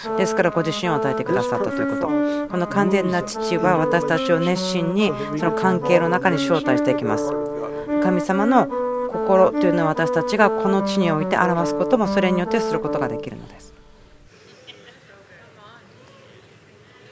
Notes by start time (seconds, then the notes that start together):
0.03 A3
0.41 G#3
0.83 A3
1.24 B3
1.66 C#4
2.06 D4
2.49 G#3
3.33 A3
3.73 B3
4.11 C4
4.53 F#3
4.97 G#3
5.38 A3
5.80 B3
6.20 C#4
6.62 D4
7.03 D3
7.85 D4
8.29 C#4
8.68 B3
9.11 A3
9.51 D4
9.94 B3
10.36 A3
10.76 G3
11.18 F#3
11.38 E3
11.57 D3
12.02 G3
12.44 A3
12.82 D3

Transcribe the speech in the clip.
ですからご自身を与えてくださったということ。この完全な父は私たちを熱心にその関係の中に招待していきます。神様の心というのは私たちがこの地において表すこともそれによってすることができるのです。